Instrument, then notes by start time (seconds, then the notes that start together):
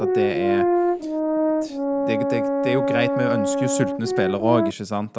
horn
0.00 F#4
0.31 F4
1.00 D#4
1.67 C#4
4.02 F#4
4.39 E4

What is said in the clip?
At det er det, det, det er jo greit, vi ønsker jo sultne spillere òg, ikke sant.